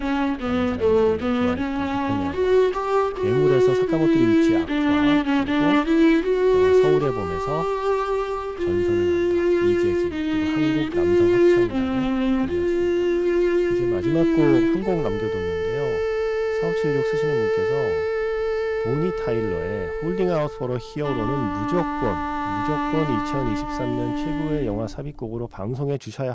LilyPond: \new Staff \with { instrumentName = "viola" } { \time 4/4 \tempo 4 = 77 cis'8 b8 a8 b8 cis'4 fis'8 g'8 | fis'4 e'4 d'8. cis'16 d'8 e'8 | fis'4 g'2 f'4~ | f'4 dis'4 f'4 c'4 |
f'2 e'4 a'4~ | a'1~ | a'2. d'4~ | d'1 | }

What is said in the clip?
많은 사람들이 좋아했던 두 편의 영화. 괴물에서 사카모토 류이치 Aqua 그리고 영화 서울의 봄에서 전선을 간다. 이재진 그리고 한국 남성 합창단의 노래였습니다. 이제 마지막 곡 한 곡 남겨뒀는데요. 4576 쓰시는 분께서 보니 타일러의 Holding Out for a Hero는 무조건 무조건 2023년 최고의 영화 삽입곡으로 방송해 주셔야